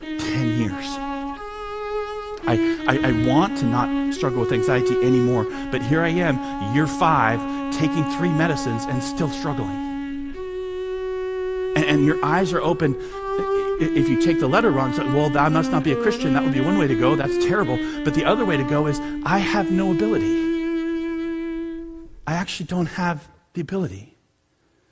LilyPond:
\new Staff \with { instrumentName = "viola" } { \time 4/4 \tempo 4 = 87 dis'4 cis'4 gis'4. e'8 | dis'4 cis'4 fis'2 | cis'1~ | cis'2. fis'4~ |
fis'2. g'4 | e'4 d'4. c'8 ais8 c'8 | d'8 e'8 f'8 dis'8 d'2 | e'1 | }